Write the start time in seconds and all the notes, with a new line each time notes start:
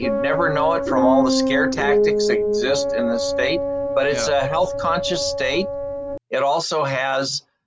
0.01 C#4
0.88 C4
1.78 G#3
2.64 C#4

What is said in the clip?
You'd never know it from all the scare tactics that exist in the state, but it's yeah. a health conscious state. It also has